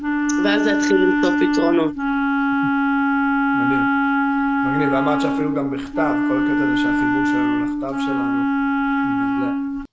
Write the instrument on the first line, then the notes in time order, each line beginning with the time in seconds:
clarinet
0.00 D4
1.94 C#4
5.93 D4
7.87 C#4